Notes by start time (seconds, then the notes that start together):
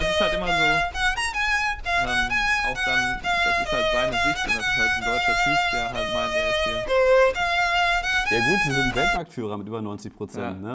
0.00 D#5
0.45 F5
0.93 F#5
1.16 A#5
1.33 G#5
1.85 F5
2.06 F#5
2.29 G#5
2.74 F#5
3.23 F5
3.65 D#5
4.12 F5
4.35 F#5
4.48 G#5
4.59 F#5
5.01 F5
5.94 D#5
6.87 C5
7.34 F5
8.03 F#5
8.25 G#5
8.69 F#5
8.95 F5